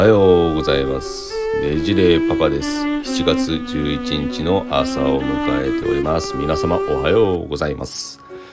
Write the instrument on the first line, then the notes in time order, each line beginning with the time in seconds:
viola
0.02 G4
1.29 A4
1.74 E4
2.60 D4
3.05 C4
3.47 B3
4.74 C4
5.20 D4
5.65 E4
5.83 F4
6.04 G4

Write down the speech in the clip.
はようございます。ねじれパパです。7月11日の朝を迎えております。皆様おはようございます。